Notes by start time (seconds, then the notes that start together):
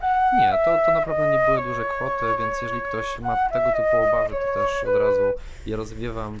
0.00 F#5
0.51 E5
1.06 D#5
1.57 C#5
3.22 F#5
3.50 E5
3.73 D#5
4.31 C#5
4.85 B4